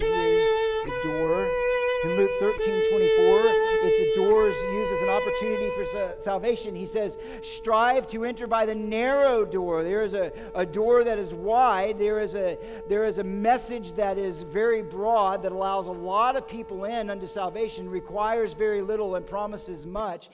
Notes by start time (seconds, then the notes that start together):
0.00 A4
0.87 B4
2.57 A4
4.35 B4
6.08 A4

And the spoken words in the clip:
He is the door. In Luke 13, 24, it's a doors used as an opportunity for salvation. He says, Strive to enter by the narrow door. There is a, a door that is wide. There is, a, there is a message that is very broad that allows a lot of people in unto salvation, requires very little and promises much.